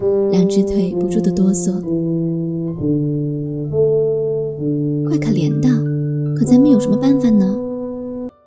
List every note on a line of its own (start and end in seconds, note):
0.00 0.90 G3
0.90 1.83 F3
1.83 2.75 E3
2.79 3.70 D3
3.70 4.58 A3
4.58 6.42 D3
6.46 8.29 B3